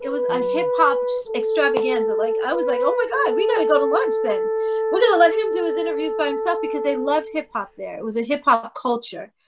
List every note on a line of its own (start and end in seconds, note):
0.00 1.25 B4
1.25 2.50 A4
2.50 3.11 B4
3.11 7.48 A4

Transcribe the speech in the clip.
It was a mm. hip hop extravaganza. Like I was like, oh my god, we got to go to lunch then. We're gonna let him do his interviews by himself because they loved hip hop there. It was a hip hop culture.